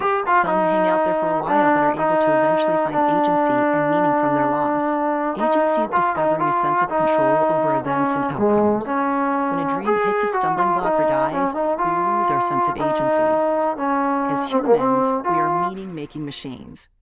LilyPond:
\new Staff \with { instrumentName = "trombone" } { \time 4/4 \tempo 4 = 122 g'8 f'8 dis'2 d'4 | dis'2 d'2~ | d'2. dis'4 | f'8 dis'8 f'4 dis'2 |
cis'4 gis4 cis'2 | gis'4 fis'8 f'8 dis'4 cis'8 dis'8 | f'2 dis'2 | cis'4. c'16 ais16 c'4 f'4 | }